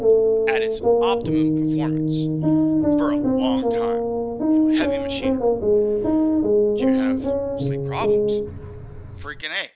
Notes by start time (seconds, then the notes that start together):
0.00 A3
0.83 A#3
1.24 D#3
2.42 D#4
2.82 D4
3.23 C4
3.62 A#3
4.39 D#4
4.81 C#4
5.22 C4
5.40 A#3
5.61 G#3
6.03 D#4
6.42 G#3
6.79 C4
7.23 C#4
7.59 C#3
8.02 G#3